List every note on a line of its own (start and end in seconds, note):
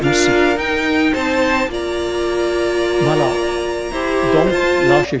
0.00 0.57 D4
0.00 0.56 F4
0.00 1.12 A#4
0.00 0.58 F5
0.57 1.13 D#4
0.57 1.69 D#4
0.57 1.14 G5
1.12 1.67 C4
1.12 1.69 C5
1.12 1.70 A5
1.67 3.91 A#3
1.67 3.93 F4
1.67 3.92 D5
1.73 4.52 A#5
3.91 4.47 E4
3.91 4.49 G4
3.91 5.04 C5
4.50 5.05 F4
4.50 5.05 A5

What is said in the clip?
aussi. Voilà, donc là, j'ai